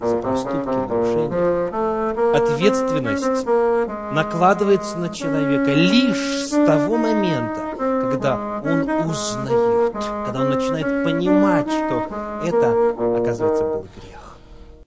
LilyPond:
\new Staff \with { instrumentName = "bassoon" } { \time 4/4 \tempo 4 = 139 ais,8 c8 cis8 c8 ais,4 f4 | a4 ais4 c'4 cis'8 c'8 | ais4 gis2. | cis'2. d'4 |
dis'2 c'4 gis4 | cis'8 dis'8 gis4 ais4 gis4 | c'4 cis'4 d'4 dis'4 | gis4 ais4 ais,4 dis4 | }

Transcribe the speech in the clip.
за проступки и нарушения, ответственность накладывается на человека лишь с того момента, когда он узнает, когда он начинает понимать, что это, оказывается, был грех.